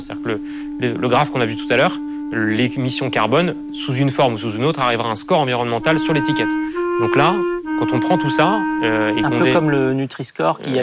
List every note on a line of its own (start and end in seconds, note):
0.00 5.77 D4
5.79 6.71 D#4
6.72 7.62 F4
7.62 9.92 D#4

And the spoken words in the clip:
C'est-à-dire que le, graphe qu'on a vu tout à l'heure, l'émission carbone, sous une forme ou sous une autre, arrivera un score environnemental sur l'étiquette. Donc là, quand on prend tout ça euh, et un peu comme le Nutri-Score qu'il y a